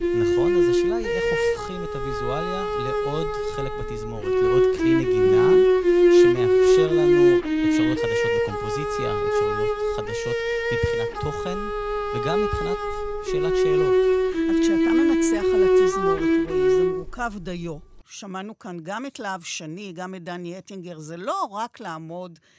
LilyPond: \new Staff \with { instrumentName = "viola" } { \time 4/4 \tempo 4 = 113 f'2 ais'4 gis'4~ | gis'1 | fis'4 e'8 fis'4. f'4 | fis'4 f'4 dis'4 ais'4 |
gis'2. ais'4~ | ais'4 gis'2.~ | gis'4 fis'2 e'4~ | e'4 fis'4 g'8 e'8 fis'4 | }